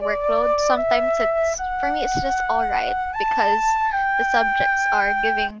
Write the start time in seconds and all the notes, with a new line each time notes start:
0.00 D5
0.76 E5
1.56 F#5
3.13 A5
3.91 G5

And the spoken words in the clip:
workload. Sometimes it's for me it's just all right because the subjects are giving